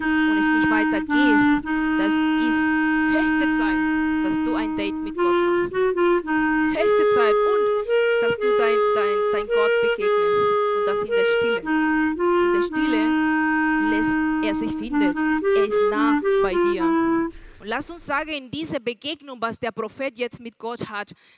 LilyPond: \new Staff \with { instrumentName = "clarinet" } { \time 4/4 \tempo 4 = 111 dis'2 d'4 dis'4~ | dis'1~ | dis'4. f'4 fis'8 f'8 dis'8~ | dis'8 gis'2 ais'4 gis'8~ |
gis'4. ais'4 gis'4.~ | gis'8 ais'4 dis'4 f'4 dis'8~ | dis'2.~ dis'8 d'8 | dis'8 g'8 gis'8 d'8 g'8 f'8 e'4 | }